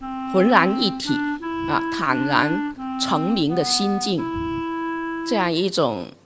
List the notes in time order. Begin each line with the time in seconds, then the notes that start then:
0.00 C4
1.03 D4
1.39 E4
2.05 D4
2.74 C4
3.46 B3
4.14 E4